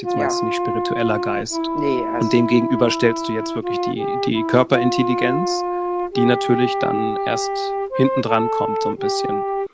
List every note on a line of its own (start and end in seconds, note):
0.00 1.43 F4
1.47 3.60 E4
3.60 3.94 F4
3.94 4.30 G4
4.30 4.65 E4
4.67 6.09 F4
6.10 7.89 G4
7.89 8.23 C5
8.23 8.94 A4
8.95 9.67 G4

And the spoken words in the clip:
Jetzt meinst ja. du nicht spiritueller Geist. Nee, also Und dem gegenüber stellst du jetzt wirklich die, die Körperintelligenz, die natürlich dann erst hinten dran kommt, so ein bisschen,